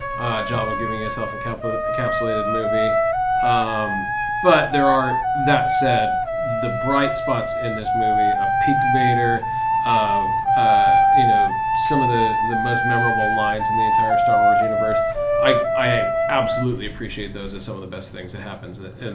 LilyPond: \new Staff \with { instrumentName = "flute" } { \time 4/4 \tempo 4 = 115 cis''2. dis''4~ | dis''4 e''4 fis''4 gis''4~ | gis''4 fis''8 gis''16 a''16 fis''2 | e''2. fis''4 |
g''2 a''2 | g''2 a''2 | g''2 a''4 f''4 | e''4 d''4 e''2 | }